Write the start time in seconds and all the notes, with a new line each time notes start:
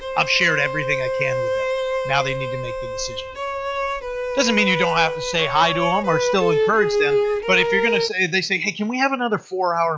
0.00 C5
3.35 C#5
4.01 B4
5.37 C#5
6.04 B4
6.39 A4
6.75 G#4
7.42 A#4